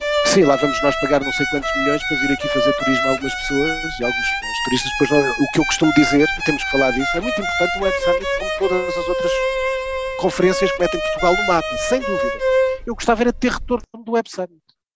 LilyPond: \new Staff \with { instrumentName = "violin" } { \time 4/4 \tempo 4 = 150 d''4 e''2 fis''4 | e''4 fis''4 d''4 e''4 | fis''2 g''4 ais''4 | gis''2 g''8 f''4 g''8 |
gis''8 g''4 f''8 dis''8 f''4 cis''8 | c''8 cis''8 dis''8 c''2~ c''8~ | c''2 cis''4 dis''4 | f''4 dis''4 cis''4 c''4 | }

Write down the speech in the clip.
Sim, lá vamos nós pagar não sei quantos milhões para vir aqui fazer turismo a algumas pessoas e alguns turistas. Depois, o que eu costumo dizer, e temos que falar disso, é muito importante o Web Summit, como todas as outras conferências que metem Portugal no mapa, sem dúvida. Eu gostava era de ter retorno do Web Summit.